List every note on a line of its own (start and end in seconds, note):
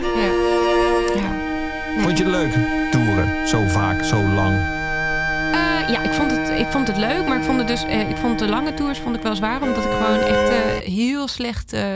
0.00 1.20 A#3
0.00 1.20 F4
0.00 1.19 D5
0.00 1.23 A#5
1.19 3.60 D#4
1.19 10.80 D#4
1.19 9.59 A#4
1.19 9.62 G5
3.62 9.61 D#3
9.61 10.80 G#3
9.61 10.80 C5
9.61 10.80 F#5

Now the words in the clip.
Ja. Ja. Nee. Vond je het leuk? Toeren. Zo vaak, zo lang. Eh, ja, ik vond, het, ik vond het leuk, maar ik vond het dus, eh, ik vond de lange tours vond ik wel zwaar, omdat ik gewoon echt heel slecht